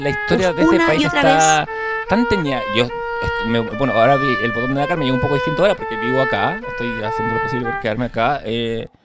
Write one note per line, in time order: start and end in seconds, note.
0.00 0.40 G#4
0.40 0.81 A#4
0.81 1.02 D#4
1.03 1.23 F4
1.23 1.64 G4
1.66 2.06 A4
2.06 2.45 A#4
2.45 2.86 C5
2.88 3.71 A#4
3.72 4.75 D5
4.76 4.95 C5
4.95 5.78 B4
5.78 6.61 A4
6.62 7.03 B4
7.03 7.63 A4
7.63 7.83 G4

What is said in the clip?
La historia de este país está tan teñida. Yo, me- bueno, ahora vi el botón de Dakar me llegó un poco distinto ahora porque vivo acá. Estoy haciendo lo posible por quedarme acá. eh,